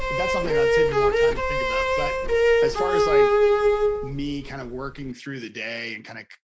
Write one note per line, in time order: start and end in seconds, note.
0.00 0.45 C5
0.49 0.92 A#4
0.92 1.13 G#4
1.13 1.35 A#4
1.36 2.26 C5
2.28 2.73 A#4
2.74 4.09 G#4